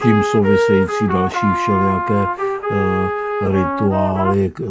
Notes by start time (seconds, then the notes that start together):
0.00 G#4
0.43 A#4
0.87 G#4
1.08 F#4
1.32 F4
2.38 G4
2.62 G#4
3.52 C#4
3.90 D#4
4.15 E4
4.24 F4